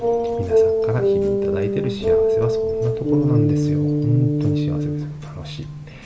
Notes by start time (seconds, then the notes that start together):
0.00 A#3
0.48 A3
0.97 G3
2.02 A3
3.02 D3